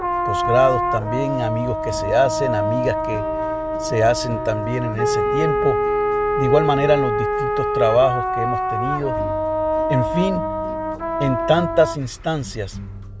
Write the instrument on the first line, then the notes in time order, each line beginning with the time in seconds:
trombone
0.00 F4
1.01 D#4
4.97 G#4
8.00 F#4
9.00 D#4
10.99 E4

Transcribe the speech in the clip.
posgrados también, amigos que se hacen, amigas que se hacen también en ese tiempo, de igual manera en los distintos trabajos que hemos tenido, en fin, en tantas instancias